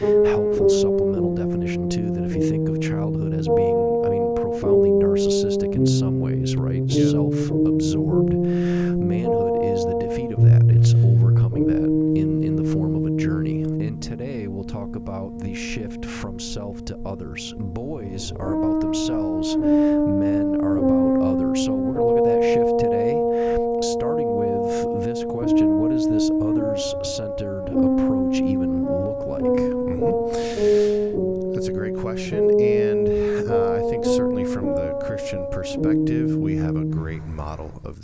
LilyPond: \new Staff \with { instrumentName = "tuba" } { \time 4/4 \tempo 4 = 52 gis8 g8 f4 dis4 ais4 | g4 c4 d8 dis8 f4 | ais4 ais,4 dis2 | ais1 |
dis'4 d'4 c'4 ais4~ | ais2 dis'4 cis'4 | c'4 cis'8 b8 ais8 gis8 fis4 | gis4 ais8 b8 cis'4 dis4 | }